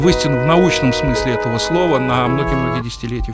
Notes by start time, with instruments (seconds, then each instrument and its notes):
0.00 tuba B3, trombone D#4, horn F#4, trumpet B4
0.54 tuba A#3
1.12 tuba G#3, horn G#4
1.71 tuba F#3
2.22 tuba E3, trombone E4, trumpet C#5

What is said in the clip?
в истинном, в научном смысле этого слова на многие-многие десятилетия